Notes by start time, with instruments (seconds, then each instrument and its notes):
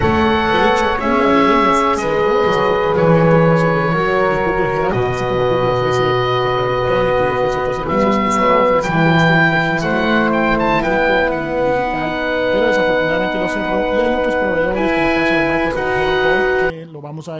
0.00 double bass A3, horn A4, flute C#5, oboe F#5
0.48 double bass B3
0.99 double bass C#4, horn G#4, oboe E5
1.96 double bass G#3, flute B4, oboe D#5
2.47 double bass F#3
2.96 double bass E3, oboe C#5
3.92 double bass F#3, horn F#4, flute A#4
4.91 double bass B2, flute B4, oboe D#5
6.87 double bass B3
7.86 double bass G3, horn B3, oboe E5
8.36 double bass F#3
8.83 double bass E3, horn E4, oboe G5
9.81 double bass A3, flute C5, oboe F#5
10.32 oboe G5
10.59 oboe A5
10.80 double bass B3, flute B4, oboe G5
11.30 oboe F#5
11.82 horn D#4
14.74 double bass E4, horn E4, oboe G#5
15.74 double bass D#4, horn F#4, oboe F#5